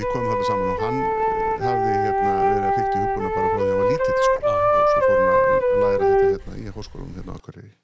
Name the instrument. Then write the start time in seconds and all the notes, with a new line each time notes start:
flute
0.00 B4
0.78 A4
1.59 G4
3.18 A4
3.57 B4
3.98 C5
4.42 D5
5.00 C5
5.60 B4
5.98 G4